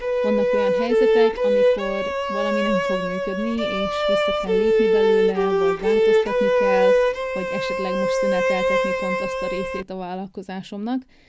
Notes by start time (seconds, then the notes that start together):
0.00 B4
0.89 A4
1.36 B4
1.78 C#5
3.57 D5
4.46 A4
5.34 G4
5.83 A4
6.26 B4
7.13 C5